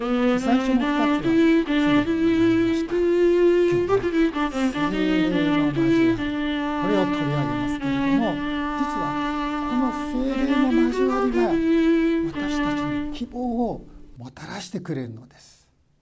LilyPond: \new Staff \with { instrumentName = "viola" } { \time 4/4 \tempo 4 = 146 b4 c'4 d'4 e'4 | d'4 e'2 f'4~ | f'4. g'16 f'16 e'8 d'8 c'8 d'8 | dis'4 d'4 e'4 d'4~ |
d'2. cis'4 | d'1~ | d'4 c'8 d'8 e'8 fis'8 g'8 f'8 | e'2 d'2 | }